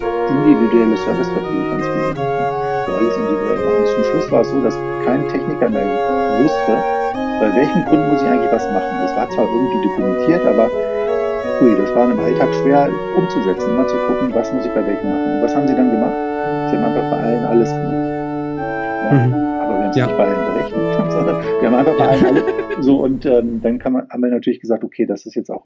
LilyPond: <<
  \new Staff \with { instrumentName = "flute" } { \time 4/4 \tempo 4 = 84 cis''2 dis''4 f''8 fis''8 | dis''2 cis''2 | f''4 g''4 gis''4 f''4 | fis''4 ais''4 dis''4 e''4 |
dis''4 cis''2 d''4 | e''4 fis''2.~ | fis''2 g''4 fis''4 | e''4 d''4 cis''2 | }
  \new Staff \with { instrumentName = "violin" } { \time 4/4 ais'2~ ais'8 c''8 cis''4~ | cis''4 c''4 gis'2 | cis''2 dis''4 cis''4~ | cis''2 b'4. cis''8~ |
cis''8 b'4. ais'4 b'4 | a'1~ | a'1 | b'4 a'8 gis'8 a'2 | }
  \new Staff \with { instrumentName = "horn" } { \time 4/4 f'4 fis'2 gis'4 | ais'4 gis'8 fis'8 f'2 | gis'4 ais'4 dis'4 gis'4 | cis'4 fis'2 gis'4 |
fis'4 gis'4 fis'2 | e'4 d'2.~ | d'2 e'4 d'4 | b4 e'2. | }
  \new Staff \with { instrumentName = "tuba" } { \time 4/4 ais8 gis8 fis8 f8 dis4 cis4 | fis4 gis4 cis2 | cis'8 c'8 ais4 c'4 cis'4 | ais4 fis4 b4 gis8 ais8 |
b4 e4 fis4 b4 | cis'4 d'2 d4~ | d4 d'4 cis'4 d'4 | gis4 e4 a2 | }
>>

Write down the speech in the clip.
individuelle Serviceverträge ganz viel gehabt, ja, wo alles individuell war. Und zum Schluss war es so, dass kein Techniker mehr wusste, bei welchem Kunden muss ich eigentlich was machen. Das war zwar irgendwie dokumentiert, aber ui, das war im Alltag schwer umzusetzen, immer zu gucken, was muss ich bei welchem machen. Und was haben sie dann gemacht? Sie haben einfach bei allen alles gemacht. Ja, mhm. Aber wir haben es ja. nicht bei allen berechnet. wir haben einfach bei ja. allen alles. So, und ähm, dann kann man, haben wir natürlich gesagt, okay, das ist jetzt auch